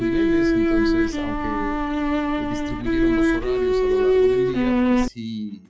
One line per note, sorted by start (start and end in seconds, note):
0.00 1.12 E4
1.12 2.82 D4
2.85 3.42 E4
3.42 4.53 F#4
4.53 5.08 B3